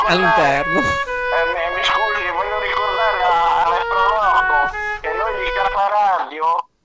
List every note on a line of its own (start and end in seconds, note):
0.00 0.53 G#4
0.54 1.06 C#5
1.06 1.56 B4
1.56 2.34 C#5
2.34 3.66 B4
3.66 4.19 A#4
4.22 4.72 F#4
4.72 4.98 G#4
5.03 5.24 A4
5.24 5.77 B4